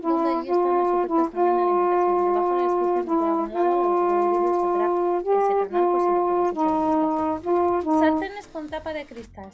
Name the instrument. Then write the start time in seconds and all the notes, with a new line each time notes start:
saxophone
0.00 E4
0.44 F4
1.06 E4
1.31 F4
3.04 E4
3.49 F4
5.22 G4
5.67 F4
6.52 D#4
7.41 F4
7.82 D#4